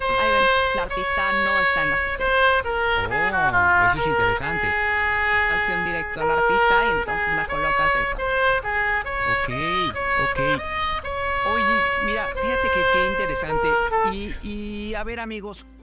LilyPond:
\new Staff \with { instrumentName = "oboe" } { \time 4/4 \tempo 4 = 136 c''2 cis''2~ | cis''4 c''4 ais'4 gis'8 fis'8 | f'4 ais'4 gis'2~ | gis'2 ais'2 |
gis'4 cis''4. c''4 gis'8~ | gis'8 cis''4 dis''4 cis''4 c''8 | dis''4 cis''2. | c''2~ c''8 ais'4 a'8 | }